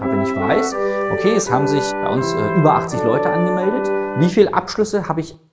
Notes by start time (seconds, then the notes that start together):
0.00 C4 E4 G4 E5
0.36 F#4 A4
0.70 G3 G4 B4 D5
1.09 F#3 A4
1.45 G3 D4 G4 B4
2.16 E3 E4 C5
2.90 F#3 D4 A4 D5
3.61 G3 G4 B4